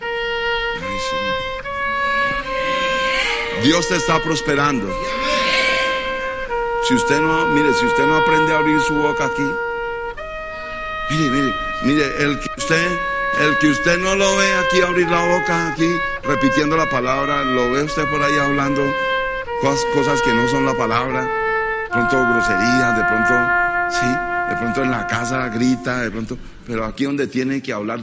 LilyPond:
\new Staff \with { instrumentName = "oboe" } { \time 4/4 \tempo 4 = 74 ais'4 c''4 cis''4 c''4 | ais'2 c''2 | ais'1~ | ais'8 dis''2. cis''8~ |
cis''4. c''4 gis'4 cis''8 | c''8 cis''8 dis''4 cis''4 c''4 | ais'2 a'4 f'4~ | f'1 | }